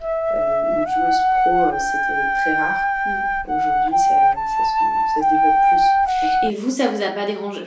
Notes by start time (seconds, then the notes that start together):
0.00 E5
0.85 F#5
1.71 G5
3.45 F#5
3.91 G5
4.35 A5
5.20 G5
6.05 F#5